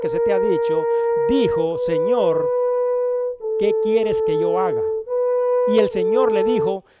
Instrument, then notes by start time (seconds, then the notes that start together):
horn
0.00 A#4
1.69 B4
3.40 A4
5.06 B4
5.90 A4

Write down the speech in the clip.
que se te ha dicho? Dijo, Señor, ¿qué quieres que yo haga? Y el Señor le dijo,